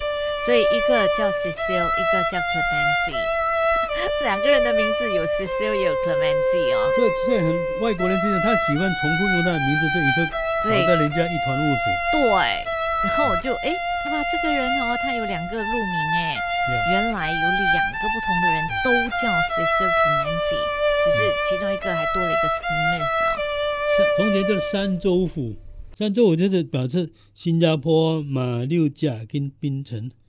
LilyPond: \new Staff \with { instrumentName = "violin" } { \time 4/4 \tempo 4 = 77 d''2 e''4 f''4 | e''4 d''2 c''4~ | c''2~ c''16 e''4 fis''8.~ | fis''16 g''4 e''4 f''4.~ f''16~ |
f''16 e''4 f''2~ f''8. | a''4 f''4 g''4 a''4 | g''8 f''8 e''4 d''2 | e''4 f''8 e''8 d''2 | }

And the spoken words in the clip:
所以一个叫 Cecil，一个叫 Clementi，两个人的名字有 Cecil 也有 Clementi 哦。这这很外国人之间，他喜欢重复用他的名字，这里就搞对得人家一团雾水。对，然后我就哎。哇，这个人哦，他有两个路名哎，呀、原来有两个不同的人都叫 Cecil Clementi，只是其中一个还多了一个 Smith 啊、三从前就是三州府，三州府就是表示新加坡、马六甲跟槟城